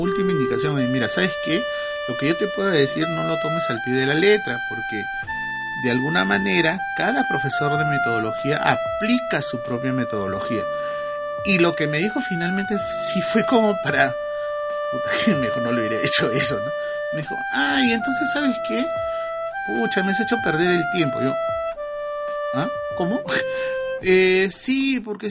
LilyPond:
\new Staff \with { instrumentName = "clarinet" } { \time 4/4 \tempo 4 = 80 g'4 d''2. | e''4 g''2 a''4~ | a''4 g''4 f''4 e''4~ | e''8 d''2.~ d''8 |
fis''4 e''4. d''4.~ | d''2. g''4 | f''8 e''4. g''4. f''8 | e''4 d''2 c''4 | }